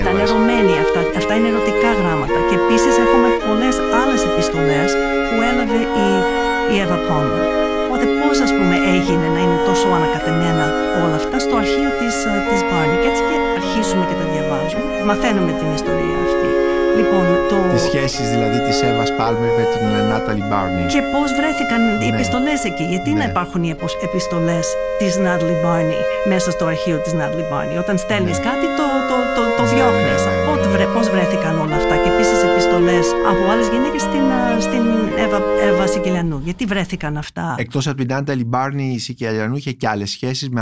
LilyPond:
<<
  \new Staff \with { instrumentName = "violin" } { \time 4/4 \tempo 4 = 53 ais'4 c''4 cis''4 dis''4 | f''4 fis''4 dis''4 f''4 | fis''2 f''2 | dis''2 cis''2 |
f''4 fis''4 f''2~ | f''4 dis''2.~ | dis''4 f''2 dis''4 | f''4 cis''4 dis''4 c''4 | }
  \new Staff \with { instrumentName = "violin" } { \time 4/4 g'4 gis'4 ais'4 gis'4~ | gis'4 ais'4 gis'2 | ais'4 gis'2 ais'4~ | ais'4 gis'2. |
cis''1~ | cis''4 c''2.~ | c''4 cis''2. | c''4 ais'2 gis'4 | }
  \new Staff \with { instrumentName = "viola" } { \time 4/4 dis'2 f'4 dis'4 | cis'2 dis'4 cis'4~ | cis'4 dis'4 cis'2~ | cis'4 c'4 f'2 |
gis'4 ais'4 gis'2~ | gis'1~ | gis'2 ais'2 | f'2 dis'2 | }
  \new Staff \with { instrumentName = "bassoon" } { \time 4/4 dis4 gis4 ais4 c'4 | cis'4 ais4 c'4 cis'4 | ais4 c'4 cis'4 ais4 | fis4 gis4 cis2 |
cis'4 ais8 c'8 cis'4 cis4~ | cis4 gis2.~ | gis4 cis'8 c'8 ais8 gis8 g4 | a4 ais8 gis8 g4 gis4 | }
>>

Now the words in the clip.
Ήταν ερωμένη, αυτά, αυτά είναι ερωτικά γράμματα και επίσης έχουμε πολλές άλλες επιστολές που έλαβε η η Εύα Πόμερ. Οπότε πώς ας πούμε έγινε να είναι τόσο ανακατεμένα όλα αυτά στο αρχείο της, ε, της Barney και έτσι και αρχίσουμε και τα διαβάζουμε. Μαθαίνουμε την ιστορία αυτή. Λοιπόν, το... Τις σχέσεις δηλαδή της Εύας Πάλμερ με την Νάταλι Μπάρνι. Και πώς βρέθηκαν ναι. οι επιστολές εκεί. Γιατί να ναι. υπάρχουν οι επιστολές της Natalie Barney μέσα στο αρχείο της Natalie Barney. Όταν στέλνεις Ναι. κάτι το, το, το, το Ναι, διώχνεις. ναι, ναι, ναι, Πότε ναι. βρε- πώς βρέθηκαν όλα αυτά και επίσης επιστολές από άλλες γυναίκες στην, α, στην Εύα, Εύα Σικελιανού. Γιατί βρέθηκαν αυτά; Εκτός από την Νάνταλη Μπάρνη, η Σικελιανού είχε και άλλες σχέσεις με